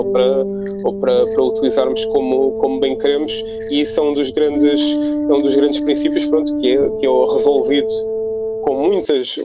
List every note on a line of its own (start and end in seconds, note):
0.00 1.13 G3
1.13 4.51 A3
4.51 6.77 D4
6.80 9.05 A3